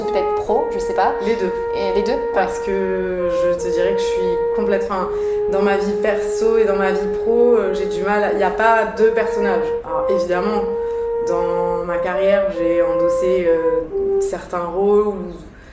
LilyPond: \new Staff \with { instrumentName = "horn" } { \time 4/4 \tempo 4 = 134 gis'4 ais'2.~ | ais'2. c''4 | ais'2. gis'4~ | gis'1~ |
gis'1 | ais'2 c''4 ais'4~ | ais'2~ ais'8 c''8 d''4 | c''2 b'4 g'4 | }